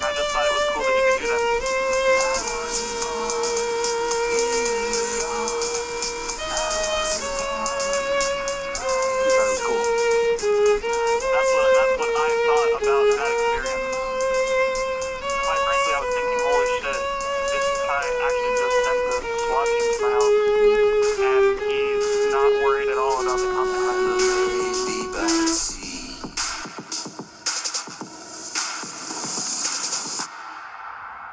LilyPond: \new Staff \with { instrumentName = "violin" } { \time 4/4 \tempo 4 = 75 d''4 c''8 ais'8 c''4 ais'4~ | ais'1 | dis''4 cis''2 c''4 | ais'4 gis'8 ais'8 c''4 ais'4 |
gis'8 ais'8 c''2 cis''4 | b'4 cis''4. b'4. | ais'4 gis'4. g'8 gis'4~ | gis'4 fis'2~ fis'8 e'8 | }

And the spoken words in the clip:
I just thought it was cool that he could do that. I wasn't born in New York. I wasn't born. You thought it was cool. That's what that's what I thought about that experience. Quite frankly, I was thinking, holy shit, this guy actually just sent the SWAT team to my house, and he's not worried at all about the consequences.